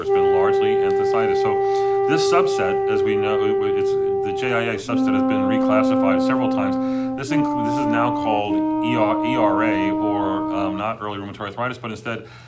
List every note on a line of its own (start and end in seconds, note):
0.00 4.80 G4
4.84 7.23 C4
7.23 8.42 D4
8.42 10.82 D#4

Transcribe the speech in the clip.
It's been largely enthesitis. So this subset, as we know, it's the JIA subset has been reclassified several times. This this is now called ER, ERA, or um, not early rheumatoid arthritis, but instead